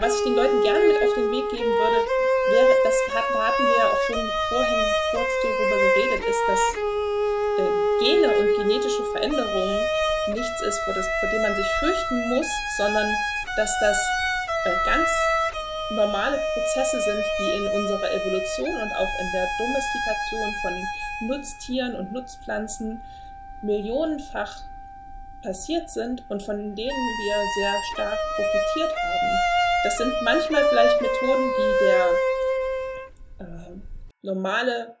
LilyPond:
\new Staff \with { instrumentName = "violin" } { \time 4/4 \tempo 4 = 58 gis'4. ais'8 c''4 cis''4 | dis''4 c''4 ais'8 gis'4.~ | gis'4 dis''4 e''2 | gis''4 fis''4 e''4 dis''4~ |
dis''2 gis''2~ | gis''4 g''2.~ | g''2 ais''4 dis''4 | f''4 dis''8 d''8 c''2 | }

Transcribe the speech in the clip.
was ich den Leuten gerne mit auf den Weg geben würde, wäre, das hatten, da hatten wir ja auch schon vorhin kurz darüber geredet, ist, dass äh, Gene und genetische Veränderungen nichts ist, vor, das, vor dem man sich fürchten muss, sondern dass das äh, ganz normale Prozesse sind, die in unserer Evolution und auch in der Domestikation von Nutztieren und Nutzpflanzen millionenfach passiert sind und von denen wir sehr stark profitiert haben. Das sind manchmal vielleicht Methoden, die der äh, normale